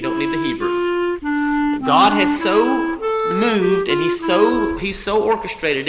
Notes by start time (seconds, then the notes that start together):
0.00 E4
0.58 F4
1.22 D4
1.80 C4
2.08 D4
2.38 E4
2.99 A4
3.59 G4
3.86 F4
4.19 E4